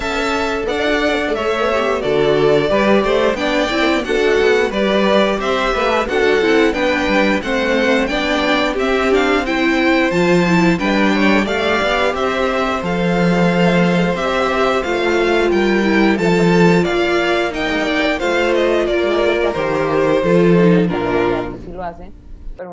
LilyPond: <<
  \new Staff \with { instrumentName = "violin" } { \time 4/4 \tempo 4 = 89 a''4 fis''4 e''4 d''4~ | d''4 g''4 fis''4 d''4 | e''4 fis''4 g''4 fis''4 | g''4 e''8 f''8 g''4 a''4 |
g''4 f''4 e''4 f''4~ | f''4 e''4 f''4 g''4 | a''4 f''4 g''4 f''8 dis''8 | d''4 c''2 ais'4 | }
  \new Staff \with { instrumentName = "violin" } { \time 4/4 e''4 d''4 cis''4 a'4 | b'8 c''8 d''4 a'4 b'4 | c''8 b'8 a'4 b'4 c''4 | d''4 g'4 c''2 |
b'8 cis''8 d''4 c''2~ | c''2. ais'4 | a'4 d''4 dis''8 d''8 c''4 | ais'2 a'4 f'4 | }
  \new Staff \with { instrumentName = "viola" } { \time 4/4 a'2~ a'8 g'8 fis'4 | g'4 d'8 e'8 fis'4 g'4~ | g'4 fis'8 e'8 d'4 c'4 | d'4 c'8 d'8 e'4 f'8 e'8 |
d'4 g'2 a'4~ | a'4 g'4 f'4. e'8 | f'2 dis'4 f'4~ | f'4 g'4 f'8 dis'8 d'4 | }
  \new Staff \with { instrumentName = "cello" } { \time 4/4 cis'4 d'4 a4 d4 | g8 a8 b8 c'8 d'8 b8 g4 | c'8 a8 d'8 c'8 b8 g8 a4 | b4 c'2 f4 |
g4 a8 b8 c'4 f4~ | f4 c'4 a4 g4 | f4 ais2 a4 | ais4 dis4 f4 ais,4 | }
>>